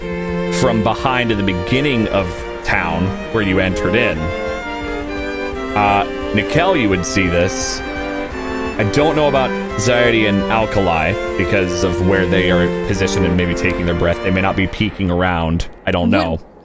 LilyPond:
<<
  \new Staff \with { instrumentName = "violin" } { \time 4/4 \tempo 4 = 130 c''2 d''2~ | d''2 dis''2 | c''4 f''2 g''4 | e''4 d''2 e''4 |
g''2 a''4 g''4~ | g''4 e''4 d''4 e''4 | f''8 e''8 d''4 c''2 | ais'4 c''4 d''2 | }
  \new Staff \with { instrumentName = "violin" } { \time 4/4 a'2 ais'2~ | ais'1 | gis'4 c''4 ais'8 gis'8 g'4~ | g'1~ |
g'2 fis'4 g'4 | b'4 c''4 b'4 c''4~ | c''4. ais'4. a'4 | g'4 f'2. | }
  \new Staff \with { instrumentName = "viola" } { \time 4/4 f'1~ | f'2 dis'8 ais8 dis'4~ | dis'2 d'2 | c'4 d'2 c'4~ |
c'4 d'4 c'4 d'4 | g'1 | f'1 | d'4 c'4 ais2 | }
  \new Staff \with { instrumentName = "cello" } { \time 4/4 f2 ais2~ | ais2 g4 dis4 | gis4 a4 ais4 b4 | c'2 b4 c'4~ |
c'4 b4 a4 b4 | g4 c'4 g4 c'8 ais8 | a4 ais4 f2 | g4 a4 ais2 | }
>>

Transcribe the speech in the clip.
from behind at the beginning of town where you entered in. Uh, Nikel, you would see this. I don't know about Zaidi and Alkali because of where they are positioned and maybe taking their breath. They may not be peeking around. I don't know.